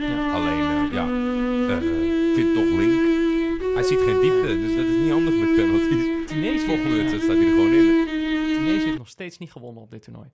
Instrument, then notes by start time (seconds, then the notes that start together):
viola
0.00 D4
0.91 B3
1.80 E4
3.60 F#4
4.47 E4
6.29 D#4
7.18 E4
8.06 D#4